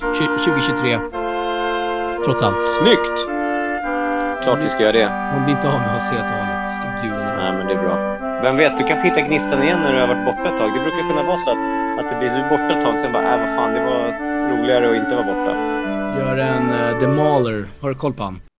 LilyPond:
<<
  \new Staff \with { instrumentName = "flute" } { \time 4/4 \tempo 4 = 110 ais'2 f''2 | d''2 f''2 | e''4 d''2.~ | d''4 e''4 d''4 e''4 |
fis''4 g''2. | a''2 fis''2 | e''2 fis''2~ | fis''4 e''4. d''4. | }
  \new Staff \with { instrumentName = "oboe" } { \time 4/4 f'2 c''2 | ais'2 a'4 g'4~ | g'1~ | g'1 |
a'4 b'2 c''4~ | c''4 a'2.~ | a'1 | b'2 a'2 | }
  \new Staff \with { instrumentName = "clarinet" } { \time 4/4 d'2 f'2~ | f'2. d'4 | c'4 b2.~ | b4 c'4 g4 c'4~ |
c'4 d'2 e'4 | f'4 e'4 d'2 | cis'2 d'2~ | d'2 cis'4 fis'4 | }
  \new Staff \with { instrumentName = "bassoon" } { \time 4/4 ais2 a2 | ais2 d'4 b4 | c'4 g2.~ | g4 c'4 b4 c'4 |
a4 g2 c'4 | f4 cis'4 d'4 d4 | a2 d'4 cis'4 | b8 a8 g4 a4 d4 | }
>>